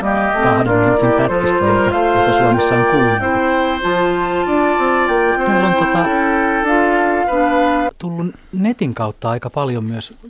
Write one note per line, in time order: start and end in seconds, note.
0.00 0.32 G3
0.00 0.33 A#3
0.00 0.64 G4
0.00 0.65 D#5
0.32 0.64 A3
0.32 0.66 C4
0.64 1.28 A#3
0.64 0.97 D4
0.64 0.96 F4
0.64 1.28 D5
0.97 1.28 E4
0.97 1.29 G4
1.28 1.59 F3
1.28 3.17 F4
1.28 1.60 A4
1.28 1.91 C5
1.59 1.91 G3
1.59 1.91 A#4
1.91 2.55 A3
1.91 2.55 C5
1.91 2.52 F5
2.52 3.18 A#3
2.52 3.21 D5
2.52 3.79 G5
3.18 3.81 C4
3.18 3.81 E4
3.18 4.46 C5
3.81 4.46 F3
3.81 5.70 F4
3.81 5.07 A5
4.46 4.77 D4
4.46 5.39 D5
4.78 5.08 C4
5.07 5.35 A#3
5.07 6.65 G5
5.35 5.98 C4
5.35 6.02 C5
5.71 6.66 E4
6.02 6.62 C#4
6.02 7.26 A4
6.62 7.25 D4
6.62 7.29 F4
6.62 7.89 F5
7.26 7.89 B3
7.26 7.89 D4
7.26 7.89 B4